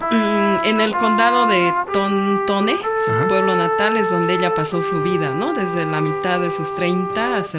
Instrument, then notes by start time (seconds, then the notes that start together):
trombone
0.00 E4
0.92 F4
1.87 G4
2.82 A4
4.71 G4